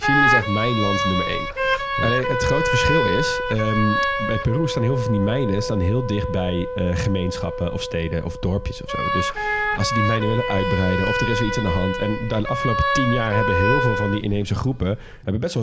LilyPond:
\new Staff \with { instrumentName = "oboe" } { \time 4/4 \tempo 4 = 135 gis'4 cis''2~ cis''8 c''8 | cis''4 b'2. | cis''2 b'2~ | b'1~ |
b'1 | cis''4 gis'4 cis''4 b'4~ | b'1 | cis''2 b'2 | }